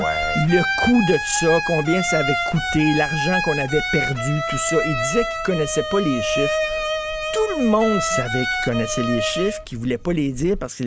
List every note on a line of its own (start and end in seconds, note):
0.00 0.46 F5
0.48 0.93 G5
0.93 1.85 G#5
1.85 2.53 F5
2.55 2.78 F#5
2.78 3.68 G#5
3.68 4.14 F#5
4.16 5.49 E5
5.49 7.78 D#5
7.80 8.24 E5
8.24 8.70 F#5
8.71 9.63 D#5